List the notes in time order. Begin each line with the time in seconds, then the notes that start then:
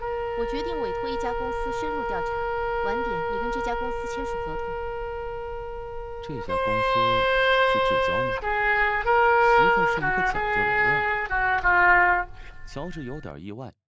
0.00 A#4
6.48 C5
8.42 G#4
9.05 A#4
10.01 F#4
10.33 G#4
11.29 F#4
11.62 F4